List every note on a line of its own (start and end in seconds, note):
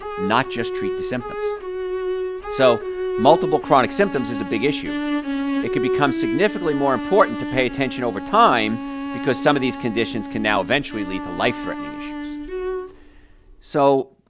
0.00 0.40 G#4
0.41 1.20 F#4
1.20 1.60 G#4
1.60 2.41 F#4
2.42 2.81 G#4
2.81 3.61 F#4
3.62 4.83 C#4
4.85 5.23 D4
5.23 5.63 C#4
5.63 6.03 F#4
6.04 6.44 E4
6.45 7.66 D4
7.66 10.89 C#4
10.89 12.48 D4
12.48 12.88 F#4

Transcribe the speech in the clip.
not just treat the symptoms. So, multiple chronic symptoms is a big issue. It can become significantly more important to pay attention over time because some of these conditions can now eventually lead to life threatening issues. So,